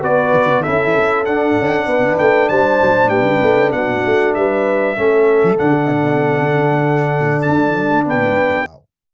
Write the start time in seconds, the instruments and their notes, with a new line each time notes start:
0.00 tuba B3, trombone F#4, horn B4, trumpet D5
0.62 tuba C#4, trombone E4, horn A4, trumpet E5
1.25 trombone D4, tuba D4, trumpet F#5
1.57 tuba C#4
1.86 tuba B3, horn B4
2.18 tuba A3, trumpet G5
2.48 tuba G3, horn C5, trumpet A5
2.81 tuba F#3
3.08 tuba G3, horn B4, trumpet G5
3.41 tuba A3
3.72 tuba B3, horn F#4, trumpet F#5
4.05 tuba A3
4.34 tuba G3, horn B4, trumpet E5
4.96 tuba A3, trombone C#4, horn A4
5.56 tuba D3, trombone D4, trumpet F#5
7.41 trumpet A5
7.48 tuba D4
8.05 tuba B3, horn B4, trumpet G5